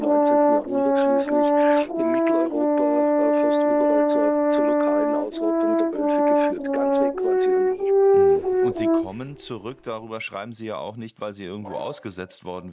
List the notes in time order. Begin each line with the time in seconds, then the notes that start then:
0.00 D4
0.63 C#4
1.24 D4
1.89 E4
2.49 D4
5.32 E4
5.93 D4
6.57 C#4
7.14 F#4
7.78 G4
8.43 F#4
8.75 E4